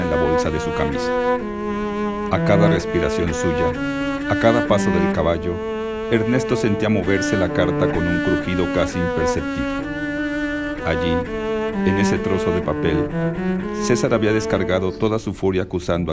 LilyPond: \new Staff \with { instrumentName = "cello" } { \time 4/4 \tempo 4 = 128 b4 ais4 b4 gis4~ | gis4 e4 a4 b4 | cis'4 d'4 g4 a4~ | a2. d'4 |
d4 d'4 cis'4 b4 | cis'4 d'2 b4 | a4 g4 a4 d4 | e8 fis8 gis4 a2 | }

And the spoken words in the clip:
en la bolsa de su camisa. A cada respiración suya, a cada paso del caballo, Ernesto sentía moverse la carta con un crujido casi imperceptible. Allí, en ese trozo de papel, César había descargado toda su furia acusando